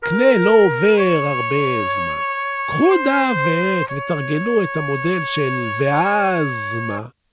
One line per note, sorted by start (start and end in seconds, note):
0.02 0.97 A#4
0.97 2.90 C#5
2.90 3.87 C5
3.88 6.99 C#5